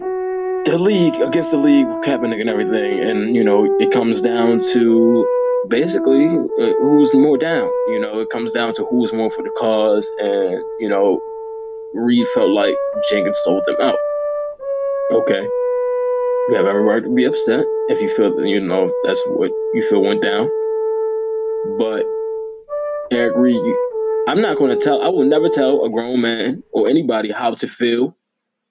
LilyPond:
\new Staff \with { instrumentName = "horn" } { \time 4/4 \tempo 4 = 74 fis'4 e'2 fis'4 | g'4 fis'4 b'4 e'4 | a'4 b'4 a'2~ | a'2. b'8 cis''8 |
d''2 cis''4 b'4~ | b'4 a'2 b'4 | a'1 | d''8 cis''8 b'8 a'8 gis'4 a'4 | }